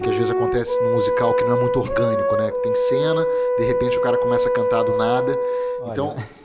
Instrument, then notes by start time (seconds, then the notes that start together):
horn
0.00 F#4
0.66 B4
1.87 C#5
2.50 B4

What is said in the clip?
que às vezes acontece no musical que não é muito orgânico, né? Tem cena, de repente o cara começa a cantar do nada. Olha, então,